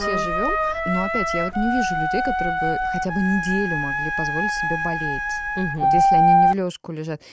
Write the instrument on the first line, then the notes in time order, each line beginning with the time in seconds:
flute
0.00 D#5
0.73 E5
1.52 F#5
3.07 G#5
5.78 G5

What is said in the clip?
все живем, но опять я вот не вижу людей, которые бы хотя бы неделю могли позволить себе болеть. Мгм. Вот если они не в лёжку лежат.